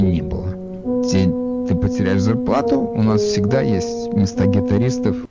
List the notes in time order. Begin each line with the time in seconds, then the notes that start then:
0.00 F#3
0.84 B3
2.60 A#3
3.07 G#3
3.48 A#3
4.35 B3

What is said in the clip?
не было. Тебе, ты потеряешь зарплату, у нас всегда есть места гитаристов